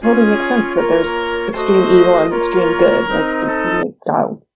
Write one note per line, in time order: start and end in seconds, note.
0.01 0.78 C#4
0.01 1.53 F4
0.01 0.76 G#4
0.01 1.56 C#5
0.76 1.53 A#3
0.76 1.52 A#4
1.52 2.29 A3
1.52 2.28 F#4
1.52 2.29 C5
1.52 2.32 D#5
2.28 3.06 A#3
2.28 3.05 F4
2.28 3.46 A#4
2.28 3.08 C#5
3.07 3.83 C4
3.07 3.83 D#4
3.07 3.83 D#5
3.46 3.83 A4